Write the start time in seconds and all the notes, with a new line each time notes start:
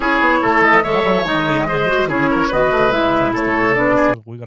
0.00 C#4 E4 G#4 C#5
0.20 B3
0.42 A3 A4
0.62 D#5
0.82 G#3 A4 C#5 E5
1.03 F#3
1.24 G#3 D#4 D#5
1.68 G#4 C5
1.87 F#4
2.08 C#4 E4 G#4 C#5
2.30 A#4
2.48 B3 F#4 B4 D#5
2.71 A3
2.90 G#3 E4 E5
3.33 A3 A4 C#5
3.73 B3 D4 D5
3.96 G#4